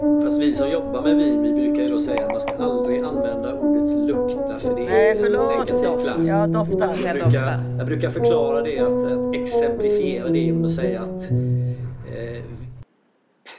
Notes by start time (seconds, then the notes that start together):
0.00 D4
0.55 C#4
1.02 D4
2.06 C#4
2.59 B3
3.13 C#4
3.60 D4
4.12 B3
4.35 C#4
4.63 B3
4.90 A3
5.13 G#3
5.37 A#3
5.69 B3
6.14 E3
6.69 F#3
7.23 B2
8.18 A#3
8.76 B3
9.51 A#3
9.77 G#3
10.00 F#3
10.25 E3
10.81 F#3
11.29 B2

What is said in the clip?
Fast vi som jobbar med vin vi brukar ju då säga att man ska aldrig använda ordet lukta för det är Nej, en förlåt. negativ Doft. klang. Ja, doftar. Jag brukar, jag brukar förklara det att, att exemplifiera det genom att säga att eh,